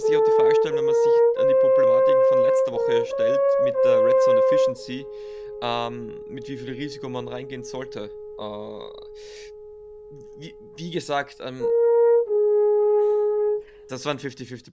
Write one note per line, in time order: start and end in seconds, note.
0.00 0.68 A4
0.69 1.35 A#4
1.35 2.71 C5
2.72 3.06 A#4
3.09 3.74 C#5
3.74 4.75 C5
4.75 11.57 G#4
11.59 12.26 A#4
12.26 13.63 G#4